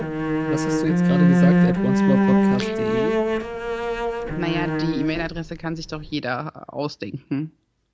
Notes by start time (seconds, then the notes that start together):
0.00 D#3
0.88 F3
1.75 G3
2.59 A3
3.41 A#3
4.29 D#3